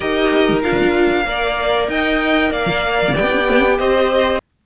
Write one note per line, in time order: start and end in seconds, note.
0.00 0.63 D#4
0.00 0.61 G4
0.00 1.25 A#4
0.00 0.62 D#5
0.62 1.25 D4
0.62 1.25 F4
0.62 1.88 F5
1.25 1.88 A#3
1.25 3.13 A#4
1.25 1.90 D5
1.88 2.50 D#4
1.88 2.50 D#5
1.88 2.52 G5
2.50 3.13 A#3
2.50 3.77 D5
2.50 3.15 F5
3.13 4.39 G4
3.13 3.78 G5
3.19 3.79 B3
3.78 4.39 C4
3.78 4.39 C5
3.78 4.39 D#5